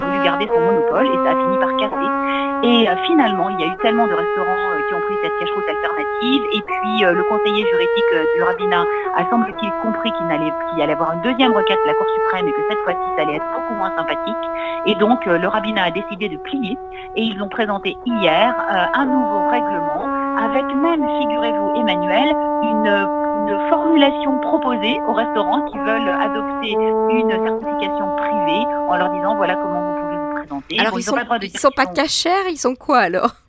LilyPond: \new Staff \with { instrumentName = "trombone" } { \time 4/4 \tempo 4 = 63 cis'8 ais8 c'4 cis'4 fis'4 | gis'2. fis'8 gis'8 | ais'4 gis'8 fis'8 e'2 | a'4 gis'8 fis'8 e'2~ |
e'4 fis'2 e'4 | d'4 cis'4 d'2~ | d'2. cis'4 | a4 d'2. | }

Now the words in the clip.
voulu garder son monopole et ça a fini par casser. Et euh, finalement, il y a eu tellement de restaurants qui ont pris cette cache-route alternative, et puis le conseiller juridique du rabbinat a semble-t-il compris qu'il allait, qu'il allait avoir une deuxième requête à la Cour suprême et que cette fois-ci, ça allait être beaucoup moins sympathique. Et donc, le rabbinat a décidé de plier et ils ont présenté hier euh, un nouveau règlement avec même, figurez-vous, Emmanuel, une, formulation proposée aux restaurants qui veulent adopter une certification privée en leur disant voilà comment vous pouvez vous présenter. Alors ils, sont, pas, ils sont pas cachers, ils sont quoi alors?